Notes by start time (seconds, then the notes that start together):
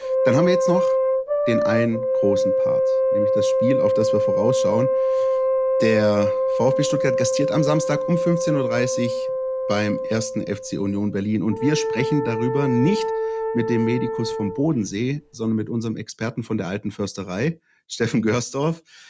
0.00 C5
1.26 D5
1.91 C5
11.48 A4